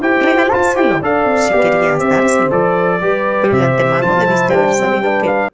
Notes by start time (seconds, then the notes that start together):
0.00 E4 G4 C5 G5
0.50 F4 A5
0.75 E4 G4 G5
0.99 D4 A4 D5 F5
1.24 C4
1.51 B3 G4
1.98 C4 C5 E5
2.50 F3 A4 D5
3.00 G3 G4 B4
3.51 C3 C5 E5
4.01 F3 F4 A5
4.26 E4
4.48 G3 D4 G5
4.77 C4
5.01 D4 B4
5.26 F5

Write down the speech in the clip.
Regalárselo, si querías dárselo. Pero de antemano debiste haber sabido que